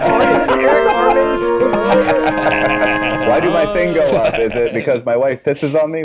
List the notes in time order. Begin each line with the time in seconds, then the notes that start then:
0.00 C#4 F4 A#4 F5
0.46 C4 G4 C5 E5
0.69 A#3
0.92 A3 F4 F5
1.15 D#5
1.40 A#3 A#4 C#5
1.60 G#3
1.82 G3 D#4
2.06 D#3
2.28 G#3 G#4 C5